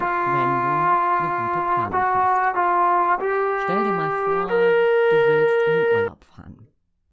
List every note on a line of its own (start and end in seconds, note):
0.00 1.90 F4
1.92 2.54 F#4
2.54 3.18 F4
3.20 4.47 G4
4.49 6.08 A#4